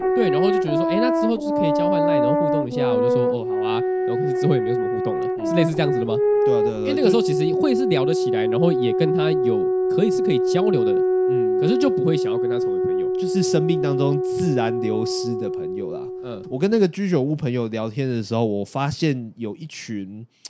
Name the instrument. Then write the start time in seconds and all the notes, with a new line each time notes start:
horn
0.00 F#4
0.66 E4
1.35 D4
2.69 B3
3.36 F#4
5.38 E4
5.73 F#4
6.06 G#4
6.74 F#4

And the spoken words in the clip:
对，然后就觉得说，哎，那之后就是可以交换 line，然后互动一下。我就说，哦，好啊。然后可是之后也没有什么互动了，嗯、是类似这样子的吗？对啊，对啊。因为那个时候其实会是聊得起来，然后也跟他有可以是可以交流的，嗯。可是就不会想要跟他成为朋友，就是生命当中自然流失的朋友啦。嗯，我跟那个居酒屋朋友聊天的时候，我发现有一群